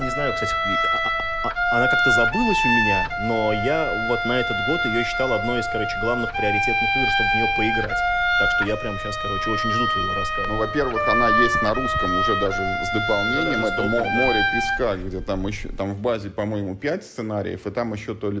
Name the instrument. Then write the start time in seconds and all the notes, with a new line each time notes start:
oboe
0.00 E5
1.55 F5
2.31 A5
3.09 F5
6.33 G5
7.88 F5
8.66 D#5
10.94 D5
11.73 D#5
12.49 F5
14.03 G5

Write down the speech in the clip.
Не знаю, кстати, а, а, она как-то забылась у меня, но я вот на этот год ее считал одной из, короче, главных приоритетных игр, чтобы в нее поиграть. Так что я прям сейчас, короче, очень жду твоего рассказа. Ну, во-первых, она есть на русском уже даже с дополнением. Ну, Это допом, «Море да. песка», где там еще, там в базе, по-моему, 5 сценариев, и там еще то ли